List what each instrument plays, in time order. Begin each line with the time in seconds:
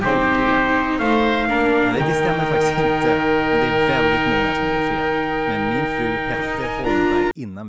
0.00 double bass C4, viola D#4, oboe G4, trumpet C5
0.98 double bass A3, oboe C5, trumpet F5
1.47 double bass A#3, viola D4, oboe A#4
1.97 double bass D#3, viola D#4, trumpet G5
6.39 double bass D#4
6.61 trumpet G#5
6.84 double bass D4, viola F4, trumpet A#5